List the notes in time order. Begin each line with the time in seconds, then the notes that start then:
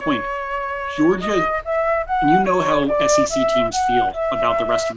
0.00 C#5
1.20 D#5
1.64 E5
2.06 F#5
2.44 C#5
2.87 D5
3.29 E5
3.70 F#5
4.13 E5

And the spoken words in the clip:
point. Georgia, and you know how SEC teams feel about the rest of